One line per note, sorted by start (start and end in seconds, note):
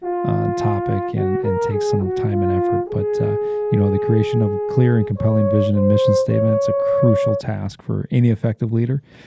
0.02 1.16 F4
1.16 1.43 F#4
1.43 1.71 A#4
1.71 1.99 G#4
2.01 2.29 F#4
2.29 2.86 F4
2.86 5.14 G#4
5.15 5.72 C#5
5.73 6.28 C5
6.28 7.41 C#5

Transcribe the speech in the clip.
uh, topic and and takes some time and effort. But uh, you know, the creation of a clear and compelling vision and mission statement is a crucial task for any effective leader.